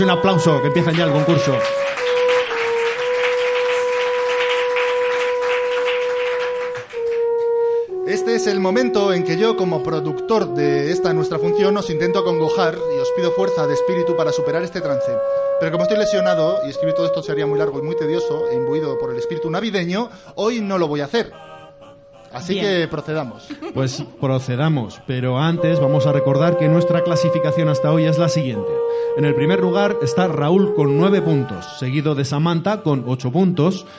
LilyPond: \new Staff \with { instrumentName = "horn" } { \time 4/4 \tempo 4 = 61 b'4 cis''4 b'8 ais'8 b'4~ | b'2. ais'4 | fis'2~ fis'8 f'8 fis'8 gis'8 | ais'4 b'2 cis''4 |
dis''4 cis''8 gis'8 ais'2 | cis''1~ | cis''2 c''2~ | c''4 ais'2 gis'4 | }